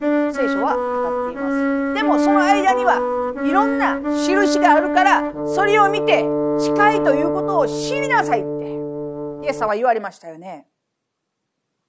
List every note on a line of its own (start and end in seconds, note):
0.01 0.33 D4
0.33 0.66 C#4
0.66 1.33 B3
1.33 1.99 C#4
1.99 2.66 D4
2.66 3.33 B3
3.34 4.01 C#4
4.02 5.33 D4
5.33 9.66 D3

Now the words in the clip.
聖書は語っています。でもその間にはいろんな印があるからそれを見て近いということを知りなさいってイエス様は言われましたよね。